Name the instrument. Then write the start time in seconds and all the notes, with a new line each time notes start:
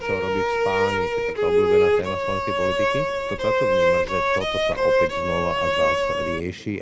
violin
0.00 A#4
1.35 G#4
2.03 C#5
3.38 C5
4.08 C#5
4.40 D#5
4.76 C5
5.09 C#5